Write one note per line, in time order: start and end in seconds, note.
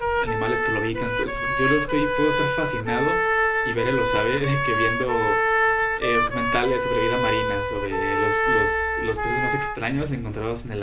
0.00 0.26 A#4
0.26 0.89 A4
0.94 1.26 B4
1.26 1.87 C#5
1.87 2.82 B4
2.85 3.76 A4
3.76 4.40 B4
4.42 5.05 C#5
5.07 6.01 A4
6.01 6.30 D5
6.30 6.61 C#5
6.62 7.89 B4
7.90 9.16 A4
9.16 9.79 G#4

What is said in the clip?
animales que lo habitan. Entonces, yo lo estoy, puedo estar fascinado y ver lo sabe que viendo eh, documentales sobre vida marina, sobre los, los, los peces más extraños encontrados en el